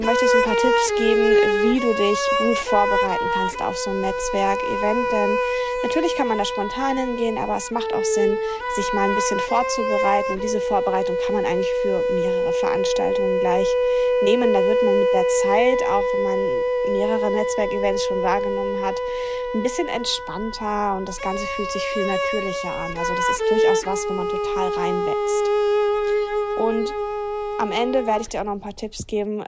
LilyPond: \new Staff \with { instrumentName = "violin" } { \time 4/4 \tempo 4 = 68 b'8 ais'8 gis'4 cis''4 b'8 ais'8 | b'1~ | b'8. a'4 b'4 c''4 b'16~ | b'1~ |
b'1~ | b'1 | cis''2 b'8 a'8 gis'4~ | gis'1 | }